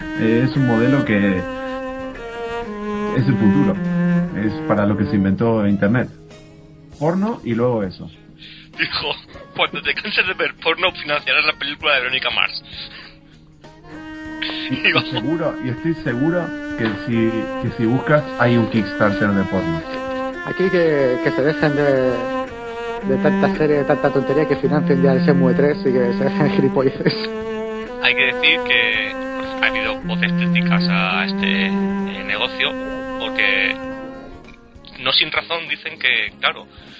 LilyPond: \new Staff \with { instrumentName = "cello" } { \time 4/4 \tempo 4 = 56 dis'8 d'8 c'4 ais8 gis8 g8 f8 | dis8 d8 dis2.~ | dis1~ | dis4 dis'2 d'4 |
c'8 ais8 c'8 d'8 e'8 c'8 f'8 e'8 | d'8 c'8 ais8 g8 c'4 f4 | g4 a4 b4 c'4 | f4 g4 c'2 | }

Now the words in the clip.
Eh, es un modelo que es el futuro es para lo que se inventó Internet. Porno y luego eso. Dijo, cuando te canses de ver porno financiarás la película de Verónica Mars. Y, seguro, y estoy seguro que si, que si buscas hay un Kickstarter de porno. Aquí que, que se dejen de, de tanta serie, de tanta tontería que financien ya el Semue 3 y que se dejen gilipolleces. Hay que decir que ha habido voces críticas a este eh, negocio porque no sin razón dicen que, claro,